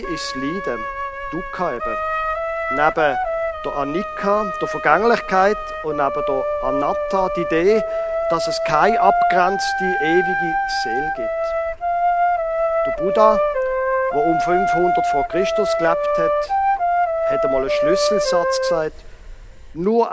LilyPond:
\new Staff \with { instrumentName = "flute" } { \time 4/4 \tempo 4 = 102 cis''2. dis''4 | e''4 fis''8 e''8 dis''2~ | dis''2 d''2~ | d''4 e''2 f''4 |
g''2. e''4 | f''4 e''4 d''4 c''4 | f''2 e''4 d''4 | g''8 f''8 e''4 d''4 c''4 | }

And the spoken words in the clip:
ist das Leiden. Dukkha eben. Neben der Anika, der Vergänglichkeit und neben der Anatta, die Idee, dass es keine abgrenzte, ewige Seele gibt. Der Buddha, der um 500 vor Christus gelebt hat, hat einmal einen Schlüsselsatz gesagt, nur